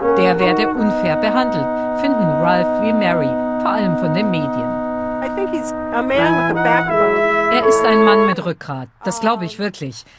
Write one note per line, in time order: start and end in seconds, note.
0.00 0.37 A#3
0.00 0.36 C#4
0.00 0.75 A#4
0.00 6.14 F#5
0.39 0.76 D#4
0.39 0.75 F#4
0.75 6.15 B3
0.75 6.16 D#4
0.75 7.59 B4
6.15 6.87 E3
6.15 6.52 E4
6.15 6.54 G#5
6.53 6.85 D#4
6.53 6.89 F#5
6.85 7.60 G#3
6.85 8.30 E4
6.85 7.62 E5
7.59 8.33 A3
7.59 8.31 A4
7.59 8.33 C#5